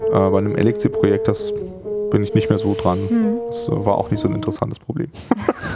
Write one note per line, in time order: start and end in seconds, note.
0.00 0.43 A3
0.43 0.89 G#3
0.92 1.37 A3
1.37 1.58 G#3
1.58 1.81 F#3
1.83 2.28 G#3
2.28 3.20 A3
3.21 4.12 A#3
4.13 4.56 D#4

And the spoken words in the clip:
Hm. Äh, bei dem Elixir-Projekt, das bin ich nicht mehr so dran. Hm. Das äh, war auch nicht so ein interessantes Problem.